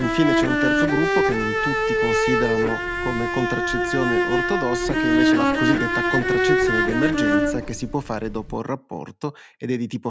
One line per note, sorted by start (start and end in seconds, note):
0.00 0.44 E4
0.46 0.88 D4
0.88 1.32 G4
1.32 2.65 A4
2.67 4.89 F4
4.93 5.36 D#4
5.36 5.54 C#4
5.54 5.77 D#4
5.77 6.21 F4
6.22 6.66 F#4
6.66 6.88 F4
6.92 7.13 D#4
7.13 7.58 D4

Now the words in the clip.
Infine c'è un terzo gruppo che non tutti considerano come contraccezione ortodossa, che invece è la cosiddetta contraccezione d'emergenza che si può fare dopo il rapporto ed è di tipo